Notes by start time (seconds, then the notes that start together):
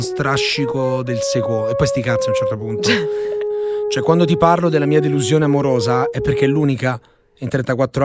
0.00 F#4
0.23 G#4
0.54 A#4
0.76 C5
1.05 C#5
2.05 C5
2.56 G#4
4.61 F#4
5.40 G#4
5.64 A#4
6.15 G#4